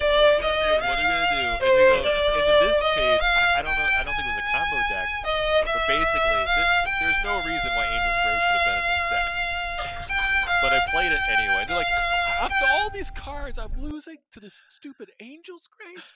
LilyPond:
\new Staff \with { instrumentName = "violin" } { \time 4/4 \tempo 4 = 149 d''4 dis''4 f''2 | c''4 d''2 dis''4 | f''4 g''4 gis''2~ | gis''4 dis''4 e''2 |
f''4 g''4 f''2~ | f''1~ | f''4 g''4 f''4 g''4~ | g''4 f''2 g''4 | }